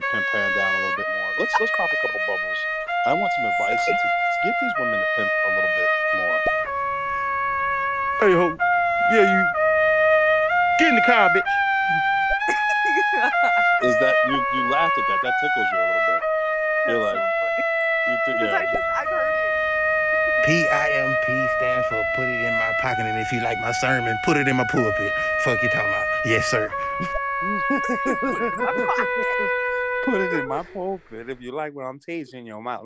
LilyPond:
\new Staff \with { instrumentName = "trumpet" } { \time 4/4 \tempo 4 = 63 cis''4 dis''2 f''4~ | f''4 dis''2 cis''4~ | cis''4 f''4 dis''4 f''4 | g''4 gis''4 f''8 dis''8 cis''4 |
fis''8 e''8 dis''4 e''2 | dis''2. e''4 | fis''2 dis''2 | cis''2 b'2 | }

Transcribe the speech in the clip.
pimp hand down a little bit more? Let's let's pop a couple bubbles. I want some advice to, to get these women to pimp a little bit more. Hey, ho. Yeah, you. Get in the car, bitch. Is that you? You laughed at that. That tickles you a little bit. You're like, so funny. you think, Because yeah. I just, I've heard it. P I M P stands for put it in my pocket, and if you like my sermon, put it in my pulpit. Fuck you talking about? Yes, sir. Put it in my pocket. Put it in my pulpit if you like what I'm teaching your mouth.